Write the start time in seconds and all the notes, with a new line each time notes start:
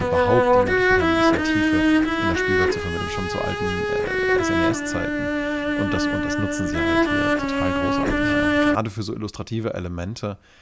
0.00 B3
0.67 F#4
1.00 E4
1.36 D#4
2.04 E4
2.35 F#4
2.70 G#4
4.06 F#4
4.38 E4
4.72 D4
6.74 E4
7.05 D4
7.38 C#4
8.10 D4